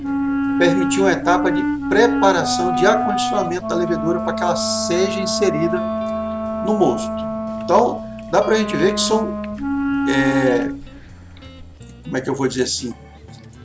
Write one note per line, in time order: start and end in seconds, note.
0.00 1.20 C#4
1.20 1.77 D4
1.77 2.36 C#4
2.36 3.56 B3
3.58 8.37 A3
8.37 9.57 G#3
9.58 10.78 C#4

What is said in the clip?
permitir uma etapa de preparação, de acondicionamento da levedura para que ela seja inserida no mosto. Então, dá para a gente ver que são, é, como é que eu vou dizer assim,